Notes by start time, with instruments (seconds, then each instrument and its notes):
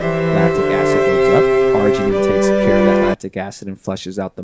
0.00 cello E3, viola G4, violin C5 E5
0.54 cello D3
1.04 cello C3
2.10 cello G3, violin B4 D5
2.63 viola F4